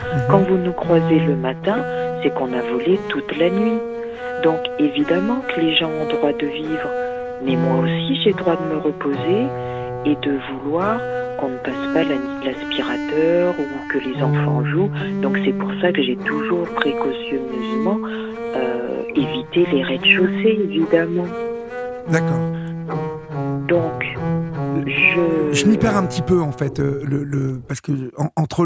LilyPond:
\new Staff \with { instrumentName = "double bass" } { \time 4/4 \tempo 4 = 72 b4 e4 b4 ais8 gis8 | ais4 b4 cis'8 b8 ais4 | b4 e4 fis4 b,4~ | b,4 b4 cis'4 d'4~ |
d'4 d4 g4. a8 | ais4 a4 ais4 dis8 f8 | g4 gis8 ais8 b8 e4 dis8 | cis8 b,8 e8 cis8 fis4 b,4 | }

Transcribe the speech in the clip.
Mhm. Quand vous nous croisez le matin, c'est qu'on a volé toute la nuit. Donc, évidemment que les gens ont droit de vivre, mais moi aussi, j'ai droit de me reposer et de vouloir qu'on ne passe pas la- l'aspirateur ou que les enfants jouent. Donc, c'est pour ça que j'ai toujours précautionneusement euh, évité les rez-de-chaussée, évidemment. D'accord. Donc, je... Je m'y perds un petit peu en fait, euh, le, le- parce que en- entre